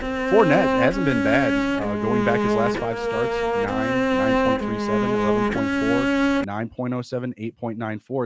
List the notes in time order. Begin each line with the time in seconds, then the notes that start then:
0.00 C4
0.91 C#4
1.82 G#3
2.78 A#3
3.68 C4
4.59 G#3
5.53 C#4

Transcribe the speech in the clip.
Fournette hasn't been bad. Uh, going back his last five starts, 9, 9.37, 11.4, 9.07, 8.94.